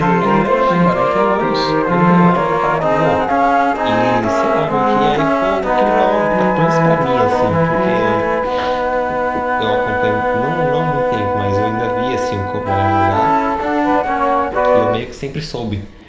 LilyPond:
<<
  \new Staff \with { instrumentName = "flute" } { \time 4/4 \tempo 4 = 128 c''2 d''4 c''4~ | c''4 cis''4 dis''8 f''16 fis''16 f''4 | gis''4 e''4 fis''4 e''4 | fis''4 gis''2 fis''4 |
gis''2 fis''2~ | fis''1~ | fis''2. g''4 | a''4 fis''2 d''4 | }
  \new Staff \with { instrumentName = "saxophone" } { \time 4/4 a'8 ais'8 c''4. ais'4. | a'4 ais'4 gis'2~ | gis'1 | b'1~ |
b'1~ | b'1~ | b'1 | a'4. b'8 cis''4 b'4 | }
  \new Staff \with { instrumentName = "trombone" } { \time 4/4 f'2. g'4 | f'2 dis'4 cis'4 | dis'4 cis'4 c'4 cis'4 | dis'2 e'4. dis'8 |
e'2 dis'2~ | dis'1~ | dis'2. e'4~ | e'4 d'4 cis'4 fis'4 | }
  \new Staff \with { instrumentName = "cello" } { \time 4/4 f8 g8 a8 f8 ais4 dis4 | f4 ais4 c'4 cis'4 | c'4 ais4 gis4 cis'4 | b8 a8 gis8 fis8 e4 b4 |
e8 fis8 gis8 a8 b2~ | b1~ | b2. e'4 | cis'4 d'4 ais4 b4 | }
>>